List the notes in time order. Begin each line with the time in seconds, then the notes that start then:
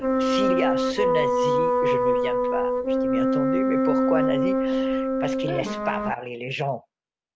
0.00 C4
0.95 B3
2.83 C4
5.63 G#3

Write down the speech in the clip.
s'il y a ce nazi, je ne viens pas. Je dis, mais attendez, mais pourquoi nazi? Parce qu'il laisse pas parler les gens.